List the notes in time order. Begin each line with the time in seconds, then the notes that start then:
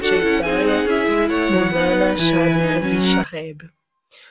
0.00 D4 F#4 A4 F#5
0.22 C#4 E4
0.42 C4 D#4 G#4 G#5
0.66 F#5
0.85 C#4 E4 E5
1.08 G#3
1.28 A3 C#5 F#5
1.52 F#3
1.71 B3 D#4 B4
2.17 E3 E4 G#5
2.61 D#4
2.79 F#3 C#4
3.03 A#4 F#5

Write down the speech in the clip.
Chaitanya Mulana Shadikazi Saheb.